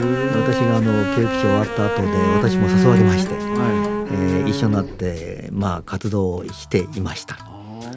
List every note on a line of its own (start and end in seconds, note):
0.00 0.81 C4
0.85 1.22 C#4
1.22 1.63 C4
1.64 2.03 A#3
2.03 2.44 G#3
2.44 3.25 F#3
3.26 4.05 G#3
4.05 4.86 C#3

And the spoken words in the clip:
私があの教育長終わった後で私も誘われまして、はい。えー、一緒になってまあ活動していました。